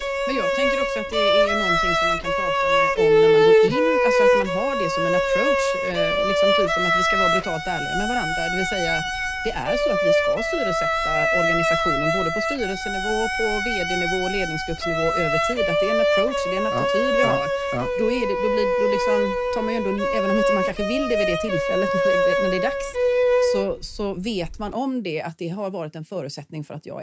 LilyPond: \new Staff \with { instrumentName = "violin" } { \time 4/4 \tempo 4 = 81 cis''4. d''8 e''4 cis''4 | a'4 b'4 cis''2 | d''4 e''4 fis''2~ | fis''4 d''4 e''2~ |
e''4 fis''2. | e''4 d''4 cis''2 | b'2. cis''4 | dis''4 cis''2 b'4 | }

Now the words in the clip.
Men jag tänker också att det är ju någonting som man kan prata med om när man går in, alltså att man har det som en approach, eh, liksom typ som att vi ska vara brutalt ärliga med varandra. Det vill säga att det är så att vi ska syresätta organisationen både på styrelsenivå, på vd-nivå och ledningsgruppsnivå över tid. Att det är en approach, det är en attityd ja, vi har. Ja. Då, är det, då, blir, då liksom, tar man ju ändå, även om inte man kanske vill det vid det tillfället när det, när det är dags, så, så vet man om det, att det har varit en förutsättning för att jag